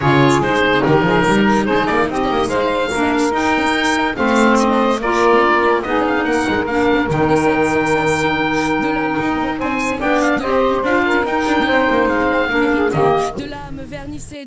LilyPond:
<<
  \new Staff \with { instrumentName = "oboe" } { \time 4/4 \tempo 4 = 144 cis''4 c''4 ais'2 | c''8 d''8 dis''4 f''2 | g''2 f''4 dis''4 | d''2 dis''8 f''8 fis''4 |
f''4 g''2.~ | g''2. gis''4 | g''8 f''8 dis''4 f''4 g''4~ | g''4 f''2 dis''4 | }
  \new Staff \with { instrumentName = "saxophone" } { \time 4/4 gis'2 g'8 gis'8 ais'4 | gis'4 g'4 c''4 ais'4~ | ais'2 c''2 | ais'2 gis'4 ais'4~ |
ais'1~ | ais'2. c''4 | d''4 c''4. ais'4. | c''2 ais'8 gis'8 g'4 | }
  \new Staff \with { instrumentName = "clarinet" } { \time 4/4 f'4 dis'2.~ | dis'2. d'4 | dis'2 c'2 | f'2 dis'2 |
d'4 dis'2.~ | dis'1 | d'4 g'4 f'4 dis'4~ | dis'2 d'4 ais4 | }
  \new Staff \with { instrumentName = "double bass" } { \time 4/4 cis4 gis4 dis8 f8 g4 | gis8 ais8 c'8 ais8 gis4 ais4 | dis'2 a2 | ais2 b4 ais8 gis8 |
ais4 dis2.~ | dis2 dis'4 c'4 | b4 c'4 d'4 dis'8 d'8 | c'8 ais8 gis4 ais4 dis4 | }
>>